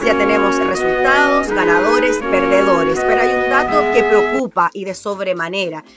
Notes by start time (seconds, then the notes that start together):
0.00 A#3 C#4 F#4 C#5
0.74 B3 D#5
1.11 C#4
1.44 G#3 D#4 G#4 B4
2.20 A#3 C#4 F#4 C#5
2.94 B3 D#5
3.67 G#3 G#4 E5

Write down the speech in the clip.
Ya tenemos resultados, ganadores, perdedores. Pero hay un dato que preocupa y de sobremanera.